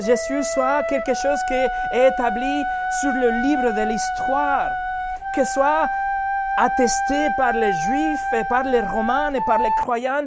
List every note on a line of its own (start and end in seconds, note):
0.00 1.03 E5
1.03 5.17 F#5
5.18 9.32 G5
9.35 9.83 A5